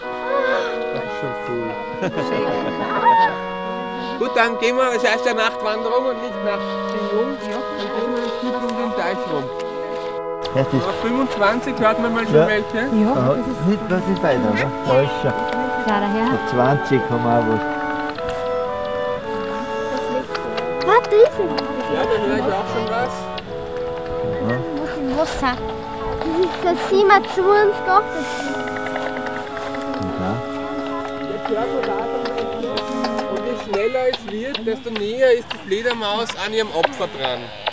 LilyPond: <<
  \new Staff \with { instrumentName = "clarinet" } { \time 4/4 \tempo 4 = 57 b'2 cis''2 | dis''1~ | dis''4 e''2.~ | e''2~ e''16 fis''4 g''8.~ |
g''16 fis''4 e''8 d''8 cis''4 b'8.~ | b'16 cis''4 dis''4 e''4.~ e''16~ | e''2 fis''2 | e''2. dis''4 | }
  \new Staff \with { instrumentName = "saxophone" } { \time 4/4 fis'4 gis'8 ais'8 b'4 ais'4 | b'2 cis''4 b'4~ | b'1~ | b'4~ b'16 a'2~ a'8.~ |
a'4~ a'16 b'4 a'4 gis'8.~ | gis'16 a'2 gis'4.~ gis'16~ | gis'16 a'2~ a'8. gis'4~ | gis'2 g'4 gis'4 | }
  \new Staff \with { instrumentName = "trombone" } { \time 4/4 dis'2 gis'4 fis'4~ | fis'2 ais'4 gis'4 | fis'4 gis'2.~ | gis'4~ gis'16 e'4 d'4 cis'8.~ |
cis'16 d'8 cis'8 b4 cis'8 d'8 e'8.~ | e'4~ e'16 fis'4 b4.~ b16~ | b16 cis'4.~ cis'16 d'4 dis'4 | cis'2 ais4 c'4 | }
  \new Staff \with { instrumentName = "bassoon" } { \time 4/4 b8 ais8 gis4 e4 fis4 | b2 g4 gis8 ais8 | b4 e2.~ | e16 e'4 cis'4 b4 a8.~ |
a16 d'4 gis4 a4 e8.~ | e16 a4 fis4 e4.~ e16~ | e16 a4.~ a16 b4 c'4 | cis'2. gis4 | }
>>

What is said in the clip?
Das ist schon cool. Gut, dann gehen wir, es heißt ja Nachtwanderung und nicht nach die Jung. Dann gehen wir ein Stück um den Teich rum. Auf 25 hört man mal schon Ja. welche. Ja, nicht, das ist weiter, aber da ist schon. Ja, daher. Auf 20 haben wir auch was. Warte, ist es? Ja, da höre ich auch schon was. Ist im Wasser? Das ist der 27 Da. Jetzt hört man da schon welche. Und je schneller es wird, desto näher ist die Fledermaus an ihrem Opfer dran.